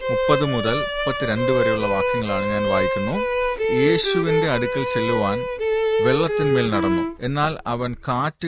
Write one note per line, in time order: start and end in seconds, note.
0.00 0.43 C5
0.43 1.32 D5
1.36 1.78 C5
1.78 2.23 B4
2.23 3.12 C5
3.12 3.57 B4
3.58 4.02 A4
4.04 4.25 G4
4.25 4.48 A4
4.49 5.58 B4
5.58 6.25 A4
6.27 6.71 G#4
6.71 7.16 E4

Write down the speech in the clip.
മുപ്പത് മുതൽ മുപ്പത്തിരണ്ട് വരെയുള്ള വാക്യങ്ങളാണ് ഞാൻ വായിക്കുന്നു. യേശുവിന്റെ അടുക്കൽ ചെല്ലുവാൻ വെള്ളത്തിന്മേൽ നടന്നു. എന്നാൽ അവൻ കാറ്റ്